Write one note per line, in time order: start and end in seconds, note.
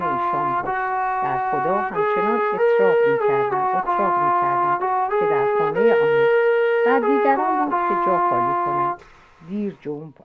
0.00 0.64 F4
0.65 1.93 F#4
1.94 2.57 G#4
2.57 3.20 A#4
3.20 3.51 G#4
3.51 3.83 F#4
3.86 4.80 F4
4.80 5.09 F#4
5.09 5.73 G#4
5.74 7.02 A#4
7.02 7.34 G#4
7.35 7.67 F#4
7.70 8.98 F4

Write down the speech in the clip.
ایشان بود. در خدا همچنان اطراق می‌کردند اتراق می‌کردند که در خانه آنت بر دیگران بود که جا خالی کنند. دیر جنب